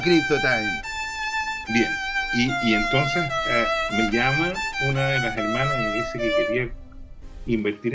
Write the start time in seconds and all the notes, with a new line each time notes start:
0.00 G5
0.83 A5
1.66 G5
2.47 F5
3.29 E5
3.90 F5
4.11 G5
4.54 A5
4.73 G5
4.95 F#5
5.36 E5
6.18 D5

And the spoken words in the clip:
Crypto Time. Bien, y, y entonces eh, me llama una de las hermanas y me dice que quería invertir